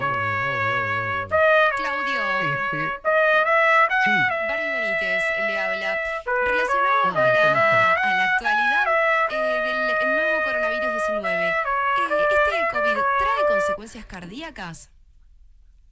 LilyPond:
\new Staff \with { instrumentName = "trumpet" } { \time 4/4 \tempo 4 = 139 cis''2. dis''4 | cis''2. dis''4 | e''4 fis''4 e''2~ | e''2~ e''8 b'4 cis''8~ |
cis''8 dis''4 e''4 fis''4 gis''8~ | gis''8 e''4 dis''2~ dis''8~ | dis''2 e''4 cis''4 | d''4 e''8 d''8 cis''4 d''4 | }